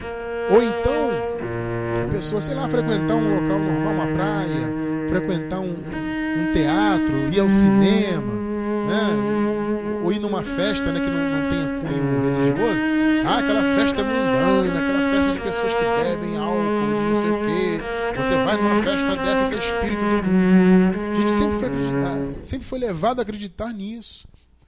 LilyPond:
\new Staff \with { instrumentName = "cello" } { \time 4/4 \tempo 4 = 86 ais2 ais,4 dis4~ | dis1~ | dis8 dis'2 g4 gis8~ | gis2. cis'4~ |
cis'4 cis4 dis'4 cis'4 | c'4 cis'4 ais4 gis4~ | gis4. ais8 c'8 gis8 cis'8 c'8 | ais8 gis8 fis4 gis4 cis4 | }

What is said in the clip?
Ou então a pessoa, sei lá, frequentar um local normal, uma praia, frequentar um, um teatro, ir ao cinema, né? ou ir numa festa né, que não, não tenha cunho religioso. Ah, aquela festa é mundana, aquela festa de pessoas que bebem álcool, de não sei o quê. Você vai numa festa dessa, esse é espírito do mundo. A gente sempre foi, ah, sempre foi levado a acreditar nisso.